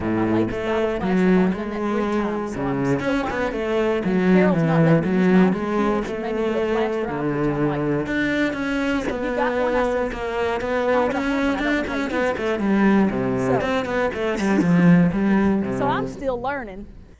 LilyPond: \new Staff \with { instrumentName = "cello" } { \time 4/4 \tempo 4 = 119 a,4 a4 fis4 gis4~ | gis4 cis4 cis'8 b8 a4 | fis4 e4 fis4 gis4 | a2 d2 |
d'4 cis'4 b2 | ais4 b4 cis'4 d'8 cis'8 | b8 a8 g4 c4 c'8 b8 | a8 g8 f4 g4 c4 | }